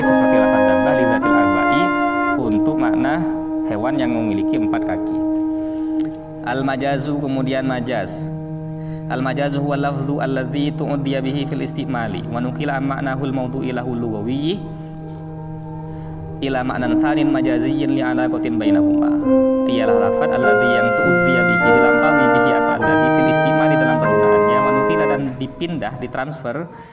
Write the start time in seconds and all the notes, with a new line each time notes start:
0.00 C4 D#4 C5 G#5
1.20 D4 F4 A#4 F5
2.39 D#4 G5
6.01 D#3
16.84 D#4
18.61 D4
19.21 C4 C5
19.83 A#3
20.41 G#3 F5
21.03 F3
21.59 A#3 D4 A#4
22.80 D#3 D#4 G5
24.01 G#3 G#4 C5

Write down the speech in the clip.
seperti lafad dabah lizatil arba'i untuk makna hewan yang memiliki empat kaki. Al majazu kemudian majaz. Al majazu huwa lafzu alladzi tu'diya bihi fil istimali wa nukila ma'nahul mawdu'i lahul lugawiyyi ila ma'nan tsanin majaziyyin li alaqatin bainahuma ialah lafad alladhi yang tu'uddiya bihi dilampaui bihi apa alladhi fil istimali dalam penggunaannya wa nukila dan dipindah ditransfer